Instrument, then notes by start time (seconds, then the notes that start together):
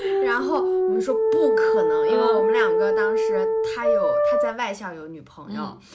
horn
0.00 G4
0.37 F#4
1.06 A4
3.82 D5